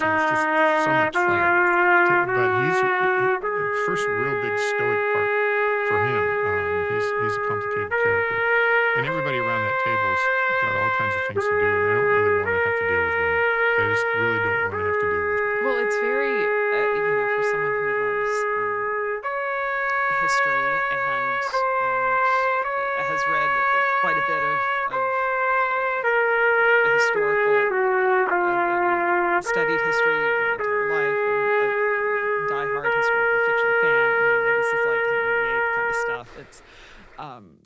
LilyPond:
\new Staff \with { instrumentName = "trumpet" } { \time 4/4 \tempo 4 = 53 dis'4 f'4 fis'4 gis'4~ | gis'2. ais'4 | c''2 gis'4 ais'4~ | ais'4 gis'2.~ |
gis'4 cis''2 c''4 | cis''2 c''4 ais'4 | gis'8 fis'8 f'4 ais'4 gis'4~ | gis'4 ais'2. | }